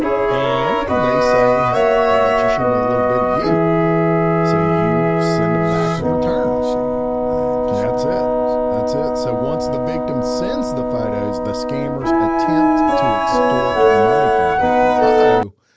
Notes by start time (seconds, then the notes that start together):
0.00 C#4 E4 G#4 C#5
0.43 A#4
0.87 B3 F#4 B4 D#5
1.72 A#3 C#5 E5
2.58 B3 B4 D#5
3.41 E3 G#4 E5
6.01 B3 D#4 F#5
12.00 E4 G#5
12.44 D#4
12.87 C#4 C#5
13.31 B3
13.73 A3 F#5
14.59 B3 D#4 B4
14.99 A4